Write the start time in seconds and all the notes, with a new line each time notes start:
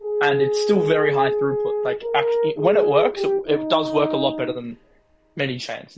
0.00 G#4
2.01 A#4
2.56 G#4
3.15 G4
3.45 D#4